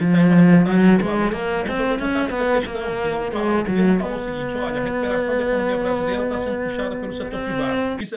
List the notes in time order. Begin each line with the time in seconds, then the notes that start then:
0.00 F3
0.66 F#3
1.01 G#3
1.32 A#3
1.68 C4
1.99 C#4
2.29 B3
2.65 A#3
3.32 G#3
3.67 F#3
4.00 B3
7.31 C4